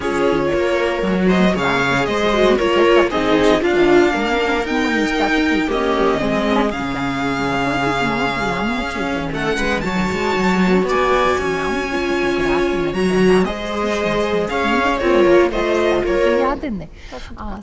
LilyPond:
<<
  \new Staff \with { instrumentName = "violin" } { \time 4/4 \tempo 4 = 116 cis''2~ cis''8 dis''8 f''4 | dis''4 cis''4 dis''4 f''4~ | f''4 g''2 dis''4~ | dis''4 f''2.~ |
f''2 fis''4 a''4~ | a''4 gis''2.~ | gis''4 ais''4 dis''2 | f''4 cis''4 dis''4 cis''4 | }
  \new Staff \with { instrumentName = "viola" } { \time 4/4 gis'4 ais'4. c''8 cis''4 | c''4 ais'4 gis'4 f'4 | ais'2. g'4 | gis'1~ |
gis'2 a'8 b'8 cis''4~ | cis''4 d''4 cis''2~ | cis''2 c''2 | cis''4 f'4 c''4 ais'4 | }
  \new Staff \with { instrumentName = "viola" } { \time 4/4 f'2 fis'4 gis'4~ | gis'8 fis'8 f'4 dis'4 d'4~ | d'4 dis'2 ais4 | c'4 cis'2.~ |
cis'2. fis'4~ | fis'2. f'4~ | f'4 fis'4 gis'2~ | gis'4 ais'4 f'2 | }
  \new Staff \with { instrumentName = "cello" } { \time 4/4 cis'4 ais4 fis4 cis4 | gis4 ais4 c'4 d'4 | ais4 dis'2 cis'4 | gis4 cis2.~ |
cis4 cis'4 a8 gis8 fis8 gis8 | fis4 b4 cis'2~ | cis'4 fis4 gis2 | cis'4 c'8 ais8 a4 ais4 | }
>>